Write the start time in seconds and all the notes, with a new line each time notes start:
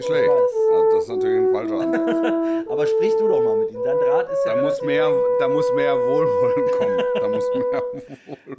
0.00 B4
0.52 A4
1.07 F#4
1.59 E4
2.66 A4
3.74 B4
4.26 C#5
4.78 B4